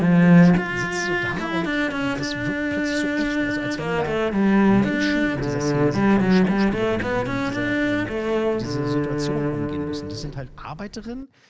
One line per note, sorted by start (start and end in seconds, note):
0.00 0.54 F3
0.56 1.37 F4
1.39 1.65 E4
1.65 1.91 D4
1.91 2.18 C#4
2.18 3.78 D4
3.78 4.05 A#3
4.05 4.32 A3
4.32 4.83 G3
4.83 5.37 D4
5.40 5.93 D3
5.93 6.19 G3
6.19 6.46 F#3
6.48 6.72 G3
6.72 6.99 A3
7.02 7.26 B3
7.26 7.52 C#4
7.52 8.06 D4
8.08 8.62 A3
8.62 10.22 D3